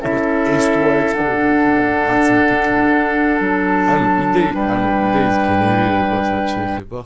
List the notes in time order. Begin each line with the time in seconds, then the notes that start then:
0.00 C#4 E4 A4 E5
1.12 D4 F#5
3.40 F#3 A5
4.54 G3 B4 G5